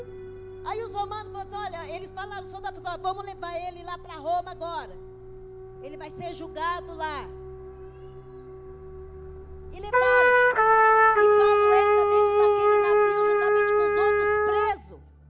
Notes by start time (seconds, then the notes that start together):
0.00 F#4
9.92 B4
10.57 A4
11.15 G#4